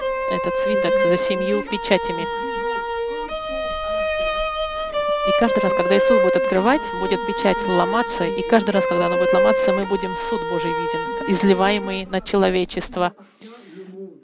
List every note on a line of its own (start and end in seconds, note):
0.00 1.64 C5
1.66 3.28 A#4
3.28 4.92 D#5
4.92 5.45 D5
5.45 6.54 C5
6.56 8.72 A#4
8.72 9.81 C5
9.83 12.01 A#4